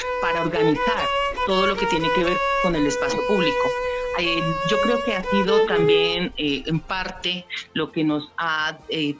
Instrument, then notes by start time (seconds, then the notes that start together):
violin
0.00 B4
0.53 A4
0.75 B4
0.96 C#5
1.36 B4
1.49 C#5
1.75 A#4
1.99 B4
2.23 C#5
2.74 B4
4.23 C#5
5.23 B4
5.46 A4
5.70 G#4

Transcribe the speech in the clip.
para organizar todo lo que tiene que ver con el espacio público. Eh, yo creo que ha sido también eh, en parte lo que nos ha eh,